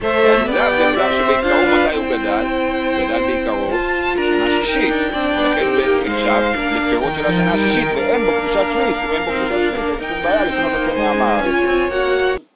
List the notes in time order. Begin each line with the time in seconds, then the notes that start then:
0.00 A3 A4 C5 E5
0.45 B3 G4 D5 G5
0.96 C4 E5
1.19 C5
1.42 D4 F4 F5
1.64 B4
1.90 C4 E4 C5 G5
3.69 F4 A5
4.15 D4 A#4 A#5
4.64 D#4 G5
4.88 D4
5.11 C4 D4 D5
5.33 B3
5.59 C4 D#4 G4
5.82 A#3
6.04 G#3 C5 F5
6.55 A#3 D4 A#4
7.00 D#3 D#4 G5
7.27 F3
7.50 G3
7.74 D#3
7.97 A#3 D4 F5
9.28 C4 D#4
9.49 D4 F4
9.74 A#3 D4
9.98 D#4 G5
10.25 D4
10.48 C4 C5
10.72 A#3
10.95 G#3 G#5
11.39 C#4 F4 C#5
11.65 C4
11.88 A#3 F#4 F#5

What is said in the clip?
והלולב זה לולב שבעיקרו מתי הוא גדל? הוא גדל בעיקרו בשנה שישית, ולכן הוא בעצם נחשב לפירות של השנה השישית, ואין בו קדושת שביעית, אם אין בו קדושת שביעית אין שום בעיה לקנות אותו מעם הארץ. שמינית מה יעשו?